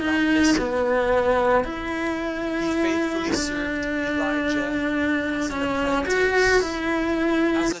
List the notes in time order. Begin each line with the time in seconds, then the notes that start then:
0.00 D#4
0.58 B3
1.64 E4
3.34 D4
5.50 C#4
6.06 F#4
6.61 E4